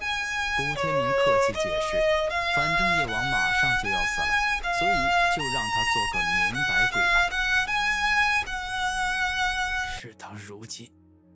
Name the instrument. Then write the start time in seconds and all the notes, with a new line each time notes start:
violin
0.00 G#5
0.75 C#5
1.54 D#5
2.29 F5
3.08 F#5
3.84 G#5
4.63 F5
5.38 A#5
6.13 G#5
6.54 F#5
6.91 F5
7.30 F#5
7.67 G#5
8.46 F#5